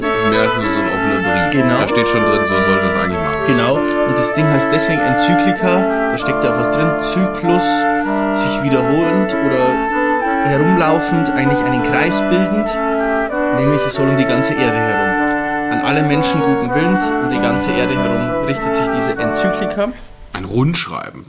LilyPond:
<<
  \new Staff \with { instrumentName = "flute" } { \time 4/4 \tempo 4 = 97 e''2 f''8 e''8 d''4 | e''2 d''4 e''4 | f''4 e''4 d''2 | f''4 e''2~ e''8 a''8~ |
a''8 g''8 a''8 fis''2 e''8~ | e''4. d''4 e''4 fis''8~ | fis''1~ | fis''4 e''2 d''4 | }
  \new Staff \with { instrumentName = "oboe" } { \time 4/4 cis''8 b'8 a'2 d''4~ | d''4 cis''4 a'2~ | a'4. g'8 f'2 | a'4 ais'4 a'2~ |
a'2~ a'8 b'4.~ | b'8 a'8 g'8 fis'8 b'8 a'4.~ | a'2 cis''4 fis'4 | b'2 a'8 g'8 fis'4 | }
  \new Staff \with { instrumentName = "clarinet" } { \time 4/4 a'4 e'8 cis'8 d'8 e'8 f'4 | ais'4 a'8 g'8 f'4 e'4 | d'4 cis'4 a2 | d'2 cis'8 d'8 e'8 cis'8 |
d'8 e'8 cis'8 d'2~ d'8~ | d'8 cis'4 d'8 g'8 fis'8 e'8 d'8~ | d'2 cis'4 d'4~ | d'2 cis'4 a4 | }
  \new Staff \with { instrumentName = "bassoon" } { \time 4/4 a8 b8 cis'8 a8 d'8 c'8 ais8 a8 | g4 a4 d'4 cis'4 | d'4 a4 d2~ | d4 g4 a8 b8 cis'8 a8 |
b8 cis'8 a8 d'8 cis'8 b8 a8 g8~ | g8 a4 b4 cis'4 d'8~ | d'8 d4 cis'8 b8 ais8 b8 a8 | g8 fis8 g8 e8 a4 d4 | }
>>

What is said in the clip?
Das ist mehr als nur so ein offener Brief. Genau. Da steht schon drin, so soll das eigentlich machen. Genau, und das Ding heißt deswegen Enzyklika, da steckt ja auch was drin, Zyklus, sich wiederholend oder herumlaufend, eigentlich einen Kreis bildend, nämlich es soll um die ganze Erde herum. An alle Menschen guten Willens, um die ganze Erde herum richtet sich diese Enzyklika. Ein Rundschreiben.